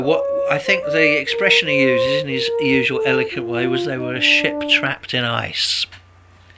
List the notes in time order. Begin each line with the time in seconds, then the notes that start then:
0.00 C#5
0.64 C5
0.82 D5
1.26 A#4
1.63 C5
2.28 A#4
2.89 A4
3.32 F4
3.95 D#4
4.13 D4